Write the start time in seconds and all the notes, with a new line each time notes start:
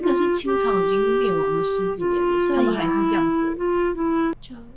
0.00 F4
0.45 G4
1.98 F4
2.77 E4
3.56 F4
3.94 E4